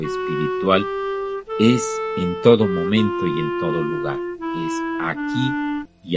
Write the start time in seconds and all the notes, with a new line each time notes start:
0.01 F#4
0.70 G4
1.46 A4
2.57 G4
2.93 F4
4.37 E4
5.12 D4